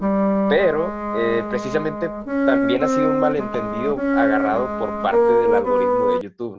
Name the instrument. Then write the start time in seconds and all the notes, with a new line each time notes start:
bassoon
0.00 G3
0.57 G#3
2.25 C#4
2.78 C4
3.38 G#3
3.94 C#4
4.52 G#3
5.10 A#3
5.63 B3